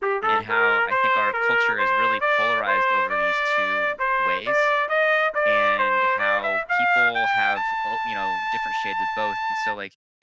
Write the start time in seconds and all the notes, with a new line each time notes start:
0.02 G4
0.21 A4
0.48 A#4
0.90 C5
1.33 A#4
1.78 C5
2.20 D5
2.66 C5
3.09 D5
3.98 C5
4.46 D5
4.88 D#5
5.34 D5
5.78 C5
6.18 D5
6.42 E5
6.68 F5
7.14 G5
7.55 A5